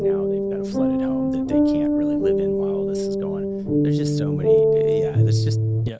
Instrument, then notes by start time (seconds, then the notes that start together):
tuba
0.00 G3
0.74 C4
1.50 D4
2.20 G3
3.67 D3
4.42 A3
5.14 A2